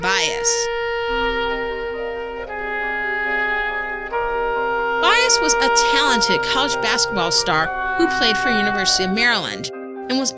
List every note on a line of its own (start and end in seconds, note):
0.00 2.47 A#4
2.48 4.11 G#4
4.11 7.60 A#4
7.62 9.25 F#4